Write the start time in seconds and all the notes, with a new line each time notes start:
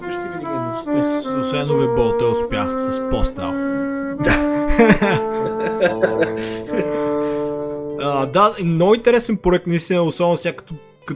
0.00 F4
0.42 E4
0.84 D4
1.23 C4
1.66 A#3
2.48 C4
3.35 C#4
4.16 D4
4.99 A3
5.84 A2
6.66 D3